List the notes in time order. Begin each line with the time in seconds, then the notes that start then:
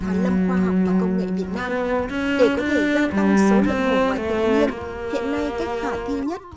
0.00 F#3
1.57 B3
2.09 C#4
2.58 D4
3.12 G3
3.65 C4
4.16 A3
4.69 A#3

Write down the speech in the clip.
Hàn lâm Khoa học và Công nghệ Việt Nam, để có thể gia tăng số lượng hổ ngoài tự nhiên, hiện nay cách khả thi nhất